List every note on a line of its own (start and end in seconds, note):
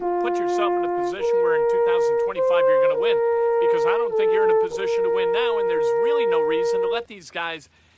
0.00 1.17 F4
1.19 2.35 A#4
2.35 2.94 C5
2.94 4.10 A#4
4.10 4.68 A4
4.71 7.06 A#4